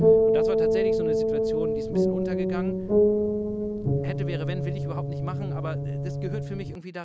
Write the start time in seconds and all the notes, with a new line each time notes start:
0.00 A3
1.93 F#3
2.89 G#3
3.85 C#3